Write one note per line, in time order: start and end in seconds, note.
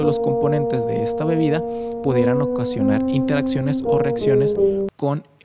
0.00 2.09 A#3
2.09 2.78 B3
2.78 3.82 C4
3.84 4.19 A#3
4.20 4.55 G#3
4.55 4.89 G3